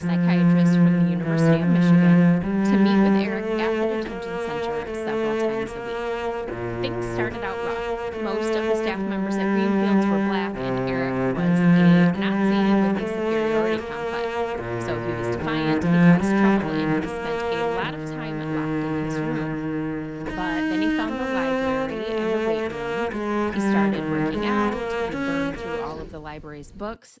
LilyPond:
\new Staff \with { instrumentName = "cello" } { \time 4/4 \tempo 4 = 74 f4. e8 f4 g4 | a4 ais4 a4 ais4 | ais,4 ais4 a4 g4~ | g4 c4 f4 g4 |
a4 ais4 ais,4 dis8 f8 | g8 dis8 ais4 dis2~ | dis4 dis'4 c'4 a4 | ais8 gis8 g8 dis8 gis8 ais8 cis'8 ais8 | }